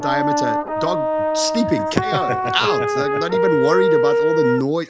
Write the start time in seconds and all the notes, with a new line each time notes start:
0.00 D4
0.67 D#4
1.96 F#4
2.63 G#4
3.29 A#4